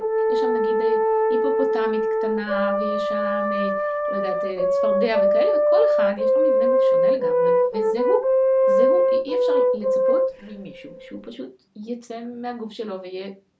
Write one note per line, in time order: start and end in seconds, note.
0.00 2.47 A4
2.47 4.56 D5
4.56 5.08 C#5
5.12 6.16 D5
6.17 7.20 C5
7.20 7.72 B4
7.73 7.96 A4
7.96 8.22 B4
8.22 9.26 C5
9.28 9.80 B4
9.82 10.34 C5